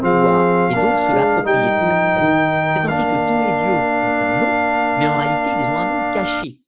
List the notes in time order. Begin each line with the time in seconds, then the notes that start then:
0.00 F3 C4 G#4 F5
0.72 A#3 D4 A#4
1.09 G#3
1.43 G3 D#4 G5
1.80 F3
2.18 D#3
2.88 A#3 D4 F5